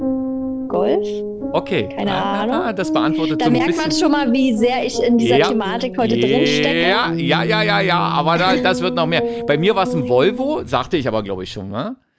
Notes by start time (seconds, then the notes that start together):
0.00 C4
0.69 G#3
1.40 C#4
2.80 D#4
3.51 E4
3.87 D#4
4.21 C#4
4.57 B3
4.93 A#3
5.27 G#3
5.63 F#3
6.33 B3
7.02 E3
8.46 B3
9.14 A#3
9.83 B3